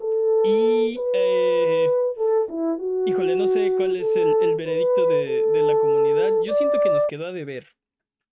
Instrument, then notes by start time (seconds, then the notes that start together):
horn
0.00 A4
0.95 B4
2.16 A4
2.49 E4
2.78 F#4
3.98 A4
4.64 B4
5.25 A4
6.48 D5